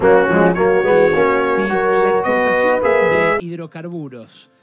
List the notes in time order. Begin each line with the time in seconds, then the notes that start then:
0.00 F#3 A#3 C#4 F#4
0.28 F3 G#3
0.53 F#3 A#3 F#4 C#5
0.83 G#3 B3
1.14 A#3 C#4
1.68 F#3 F#4 A#4
2.23 B3 B4 D#5
2.82 A#3 G#4 E5
3.13 G#3